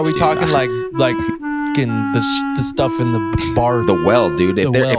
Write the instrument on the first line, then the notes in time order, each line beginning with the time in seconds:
clarinet
0.00 F#4
0.90 E4
1.38 D4
1.83 C#4
2.74 E4
3.66 F4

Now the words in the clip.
are we dude. talking like like fucking the sh- the stuff in the bar? the well, dude? If The they're well.